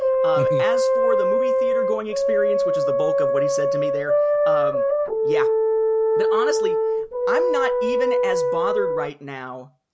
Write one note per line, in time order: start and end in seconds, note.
0.00 2.02 C5
2.09 4.06 C#5
4.06 4.73 D5
4.73 4.89 C#5
4.90 5.07 D5
5.08 7.10 A4
7.11 9.11 B4